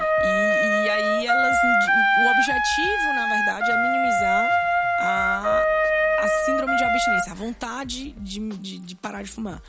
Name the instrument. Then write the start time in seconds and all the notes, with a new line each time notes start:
trumpet
0.00 D#5
1.27 F5
1.86 G5
2.46 G#5
3.60 F5
5.42 D#5
6.66 F5